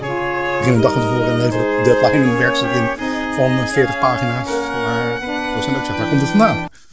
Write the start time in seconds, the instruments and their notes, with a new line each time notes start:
0.00 tuba C#3, saxophone F4, oboe G#4, violin C#5
0.73 tuba G3, saxophone D#4, oboe A#4, violin D#5
1.50 tuba G#3, oboe G#4, violin C5
2.23 tuba A#3, saxophone C#4, violin C#5
2.62 oboe G4
2.96 tuba C4, saxophone D#4, oboe G#4, violin D#5
3.70 tuba C#4, saxophone C#4, violin F5
4.46 tuba A#3, oboe A#4, violin F#5
5.20 tuba B3, saxophone D4, oboe B4
5.92 tuba E3, violin G5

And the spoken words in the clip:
Beginnen een dag van tevoren en leveren de deadline een werkstuk in van 40 pagina's. Waar docent ook zegt, waar komt het vandaan?